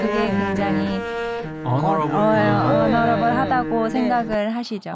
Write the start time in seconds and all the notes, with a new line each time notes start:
0.00 G#3
0.27 G3
0.59 D#3
0.87 A#3
1.43 D#3